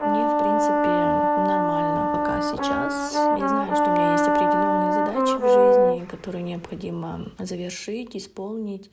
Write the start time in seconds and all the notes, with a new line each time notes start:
0.00 D4
2.58 C#4
3.12 D4
3.38 C#4
3.69 D4
5.13 C4
5.39 B3